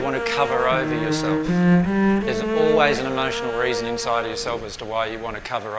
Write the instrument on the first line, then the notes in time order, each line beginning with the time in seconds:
cello
0.00 A#3
0.71 D#3
1.47 F3
1.85 G3
2.22 A3
2.97 A#3